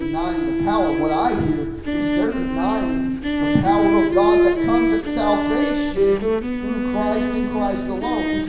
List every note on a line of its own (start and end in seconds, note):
0.00 1.83 E4
1.85 2.30 D4
2.30 3.22 C4
3.23 3.65 D4
3.65 4.10 E4
4.10 4.56 F4
4.56 5.02 E4
5.05 5.95 D4
5.95 6.18 G3
6.21 6.41 A3
6.41 8.01 B3
8.01 8.47 D#4